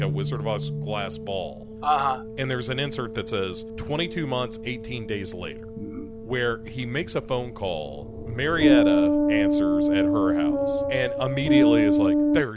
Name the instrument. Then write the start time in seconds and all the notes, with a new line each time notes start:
tuba
0.00 A3
8.60 D4
10.50 C#4
11.45 D4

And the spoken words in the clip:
a Wizard of Oz glass ball. Uh huh. And there's an insert that says 22 months, 18 days later, Mm. where he makes a phone call. Marietta answers at her house and immediately is like, There